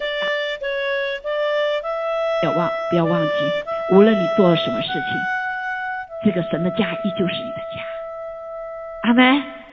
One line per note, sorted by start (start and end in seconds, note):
0.00 0.60 D5
0.60 1.21 C#5
1.23 1.82 D5
1.82 3.03 E5
3.03 3.63 D5
3.65 4.86 E5
4.87 6.06 F#5
6.06 9.70 E5